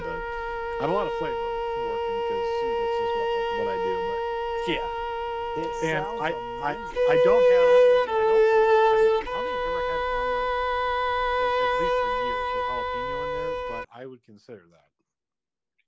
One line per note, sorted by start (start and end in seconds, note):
0.00 6.92 A#4
6.95 8.06 B4
8.06 9.22 A4
9.25 13.85 B4